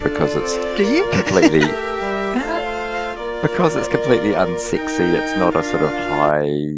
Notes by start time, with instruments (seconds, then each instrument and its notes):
0.00 bassoon D4, cello F4, viola A4, violin D5
0.39 bassoon C4
0.78 bassoon A#3, viola A#4
1.57 bassoon A3, cello G4, violin E5
2.00 bassoon G3
2.35 bassoon A3, cello F4, viola C5, violin F5
3.15 bassoon A#3, viola A#4, violin D5
4.73 cello D#4, bassoon D#4, violin G5
5.51 bassoon D4, cello F4, violin F5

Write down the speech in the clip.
because it's do you completely because it's completely unsexy. It's not a sort of high,